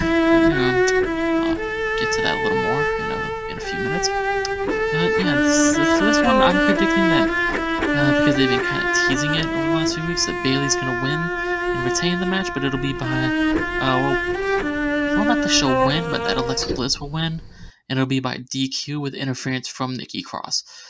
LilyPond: \new Staff \with { instrumentName = "cello" } { \time 4/4 \tempo 4 = 115 e'4 fis'4 e'4 a'4~ | a'2. g'4~ | g'4 a'4 d'4 e'8 d'8 | c'8 d'8 e'4 f'8 e'8 d'4 |
g'8 f'4 d'8 e'4 f'4~ | f'1~ | f'4 dis'4 f'4. g'8 | d'2 c'8 ais4. | }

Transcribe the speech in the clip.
But, you know, I'll get to that a little more in a in a few minutes. But yeah, this, this, for this one, I'm predicting that uh, because they've been kind of teasing it over the last few weeks that Bayley's to win and retain the match, but it'll be by, uh, well, well, not the show win, but that Alexa Bliss will win, and it'll be by DQ with interference from Nikki Cross.